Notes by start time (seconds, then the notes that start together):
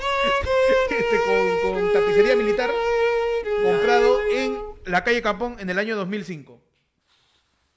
0.00 C#5
0.45 C5
0.87 A#4
1.73 G#4
2.58 A#4
3.43 G#4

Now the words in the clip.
Este, con, con tapicería militar. Ya. Comprado en la calle Capón en el año 2005.